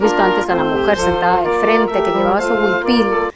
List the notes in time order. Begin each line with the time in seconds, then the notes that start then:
0.00 A#3 D4 F4 A#4
0.47 A3 C4 C5
0.71 G4
0.94 F3 F4 A4
1.42 A#3 A#4 D5
1.86 A3 G4 E5
2.12 G3
2.36 A3 F4 C5 F5
2.81 A#3 A#4 D5
3.07 A4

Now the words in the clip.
visto antes a la mujer sentada de frente que llevaba su huipil,